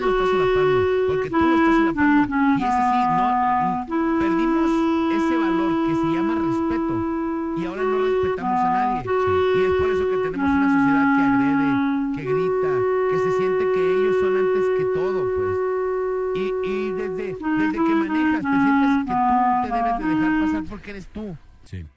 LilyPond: \new Staff \with { instrumentName = "clarinet" } { \time 4/4 \tempo 4 = 93 fis'2 e'4 d'8 cis'8 | b2 e'2~ | e'1 | fis'4 b4 fis'2 |
cis'2. fis'4~ | fis'1~ | fis'2. dis'8 e'8 | dis'8 cis'4 b4 ais8 dis'4 | }